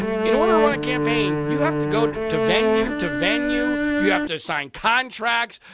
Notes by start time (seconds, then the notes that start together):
0.00 A3
0.71 D3
2.14 A3
2.87 D4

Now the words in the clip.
in order to run a campaign, you have to go to venue to venue. You have to sign contracts.